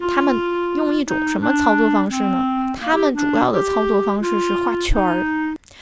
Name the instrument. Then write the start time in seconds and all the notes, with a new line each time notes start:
clarinet
0.00 F4
1.06 D#4
1.39 D4
2.08 C4
2.79 A#3
2.93 G4
3.12 D4
3.51 G4
4.19 F4
4.90 D#4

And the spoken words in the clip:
他们用一种什么操作方式呢？他们主要的操作方式是画圈儿。